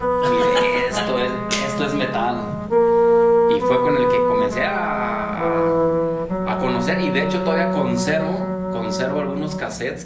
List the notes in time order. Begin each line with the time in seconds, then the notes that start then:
0.00 B3
0.90 G#3
2.69 A#3
3.59 B3
4.49 G#3
5.37 E3
6.28 F#3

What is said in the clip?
Mire, esto es, esto es metal. Y fue con el que comencé a, a, a conocer. Y de hecho todavía conservo, conservo algunos cassettes